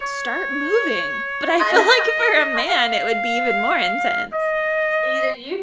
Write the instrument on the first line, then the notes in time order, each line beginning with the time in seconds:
trumpet
0.00 C#5
1.58 D#5
2.68 F5
4.31 D#5